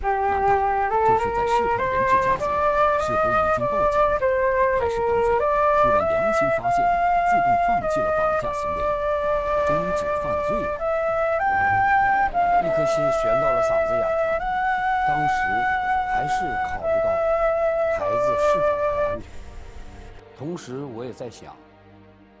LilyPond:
\new Staff \with { instrumentName = "flute" } { \time 4/4 \tempo 4 = 100 g'4. a'8 ais'4 c''4 | d''4 dis''4 d''4 c''4 | ais'4 d''4 e''4 f''4~ | f''4 dis''4 d''2~ |
d''2 e''4 g''4~ | g''8 f''8 e''2. | fis''1 | e''2 d''2 | }